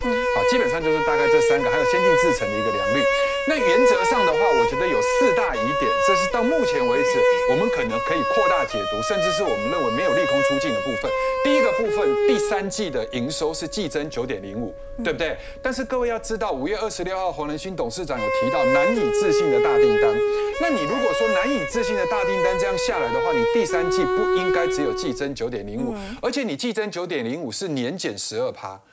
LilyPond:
\new Staff \with { instrumentName = "violin" } { \time 4/4 \tempo 4 = 76 b'4 ais'4 b'4 cis''4~ | cis''8 b'8 ais'16 b'16 ais'8 b'4 cis''4 | b'2 cis''4 dis''4 | cis''2 c''4 gis'4 |
cis''1~ | cis''2. c''4 | gis'2 cis''4. b'8~ | b'4 ais'4 fis'2 | }